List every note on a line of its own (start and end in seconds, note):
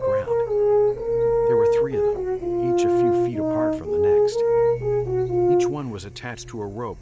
0.00 0.24 C5
0.26 0.47 A#4
0.47 0.95 G#4
0.96 1.90 A#4
1.90 2.14 G#4
2.15 2.39 F#4
2.41 3.33 F4
3.33 3.81 D#4
3.84 4.31 G#4
4.31 4.79 A#4
4.81 5.05 G#4
5.06 5.28 F#4
5.28 5.76 F4